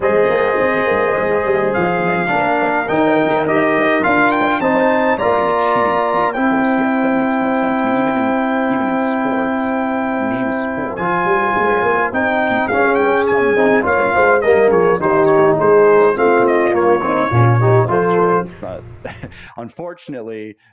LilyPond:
<<
  \new Staff \with { instrumentName = "trumpet" } { \time 4/4 \tempo 4 = 104 dis''2. f''4~ | f''4 g''4 dis''4 f''8 g''8 | a''4 ais''2 g''4~ | g''1~ |
g''2. gis''4~ | gis''4 g''4 f''8 g''8 gis''4 | f''4 dis''8 cis''8 c''8 cis''8 c''4 | f''8 dis''8 cis''2 c''4 | }
  \new Staff \with { instrumentName = "horn" } { \time 4/4 c''1 | ais'1 | c''4 d''2 c''4~ | c''1~ |
c''1~ | c''2 gis'2 | cis''8 c''8 ais'8 gis'8 g'4 gis'4 | f'4. dis'8 f'8 g'8 a'4 | }
  \new Staff \with { instrumentName = "trombone" } { \time 4/4 gis'1 | d'4 dis'4 g'4 f'4 | dis'4 f'2 e'4~ | e'1~ |
e'2. f'4~ | f'4 dis'4 cis'4. dis'8 | f'4 ais4 dis'2 | c'4 ais8 c'8 cis'8 dis'8 f'4 | }
  \new Staff \with { instrumentName = "tuba" } { \time 4/4 gis8 ais8 c'8 ais8 gis8 g8 f4 | ais4 dis4 dis'4 d'4 | c'4 ais2 c'4~ | c'1~ |
c'2. f8 g8 | gis8 ais8 c'4 cis'4. c'8 | ais8 gis8 g8 f8 dis4 gis4 | a4 ais4 ais,4 f4 | }
>>